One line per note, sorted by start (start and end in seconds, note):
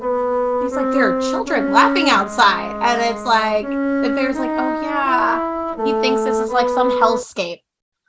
0.00 0.70 B3
0.70 1.42 C4
1.45 2.15 C#4
2.15 3.60 G#3
3.60 4.32 C#4
4.33 5.05 D#4
5.05 5.77 E4
5.77 6.48 A3
6.48 7.20 B3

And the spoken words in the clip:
he's like, there are children laughing outside, and it's like, if there's like, oh yeah, he thinks this is like some hellscape.